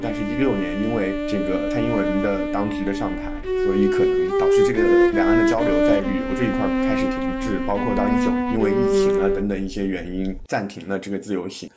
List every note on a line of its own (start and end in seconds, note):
0.00 3.43 D4
3.44 4.29 F#4
4.29 4.72 G4
4.76 5.12 F4
5.12 5.55 E4
5.59 6.02 D4
6.02 7.73 C4
7.76 8.59 B3
8.59 9.44 G3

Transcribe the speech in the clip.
但是，一六年因为这个蔡英文的当局的上台。所以可能导致这个两岸的交流在旅游这一块开始停滞，包括到一九因为疫疫情啊等等一些原因暂停了这个自由行。